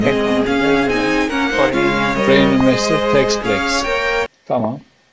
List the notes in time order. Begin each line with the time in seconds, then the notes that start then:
0.00 G#3 C4 G#4 D#5
0.44 C#4 F5
0.86 C4 D#4 G#5
1.28 A#3 C#4 A#4 F#5
1.50 D#4 C5
1.71 G#3 F4 C#5 F5
1.95 C#4
2.15 G3 A#4 D#5
2.55 G#3 G#4 C5
3.42 C#4 C#5 F5
3.83 A#3 A#4 G5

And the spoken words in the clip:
bir. Ekonomide aynen. Foreign Investor. Foreign Investor Tax Breaks. Tamam.